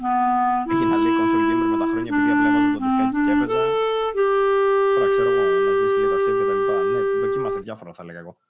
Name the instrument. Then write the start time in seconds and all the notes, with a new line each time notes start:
clarinet
0.00 B3
0.66 E4
2.08 D4
2.77 C4
3.11 D4
3.46 A4
4.14 G4